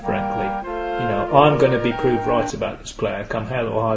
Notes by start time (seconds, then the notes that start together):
0.00 G3 A#3 A#4 G5
0.62 A3 F4 C5 F5
1.27 A#3 A#4 D5
1.90 D#3 D#4 G5
2.22 D4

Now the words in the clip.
Frankly, you know, I'm going to be proved right about this player, come hell or high